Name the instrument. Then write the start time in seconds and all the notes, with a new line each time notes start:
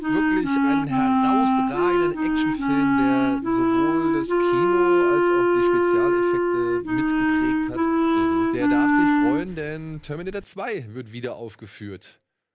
clarinet
0.00 D#4
0.42 C#4
0.88 C4
1.73 F4
2.13 D#4
2.57 C#4
3.42 E4
4.27 F4
6.84 D#4
7.74 E4
8.58 D4